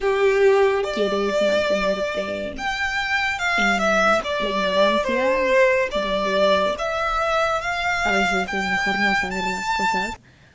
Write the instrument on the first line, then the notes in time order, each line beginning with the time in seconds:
violin
0.00 G4
0.83 D5
2.57 G5
3.38 F5
3.78 E5
4.24 D5
5.04 C5
5.91 D5
6.78 E5
7.61 F5
8.47 G5
9.30 A5